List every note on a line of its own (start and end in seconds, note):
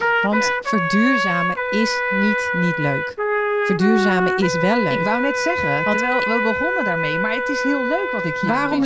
0.00 0.31 A#4
0.32 0.63 B4
0.64 1.56 C#5
1.56 3.13 B4
3.17 3.78 G#4
3.78 4.41 F#4
4.41 8.83 B4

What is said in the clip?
Want verduurzamen is niet niet leuk. Verduurzamen is wel leuk. Ik wou net zeggen, Want- terwijl we begonnen daarmee, maar het is heel leuk wat ik hier Waarom